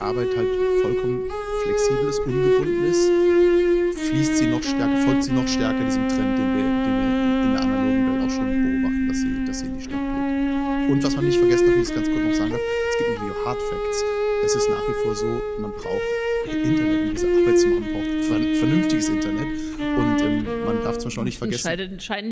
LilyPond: \new Staff \with { instrumentName = "viola" } { \time 4/4 \tempo 4 = 91 fis'2 gis'4. fis'8 | f'2 dis'4 cis'4 | c'1~ | c'2. cis'4~ |
cis'4 f'4 dis'4 ais'4 | gis'1 | ais'4 dis'4 f'4 dis'4~ | dis'2 d'4 ais4 | }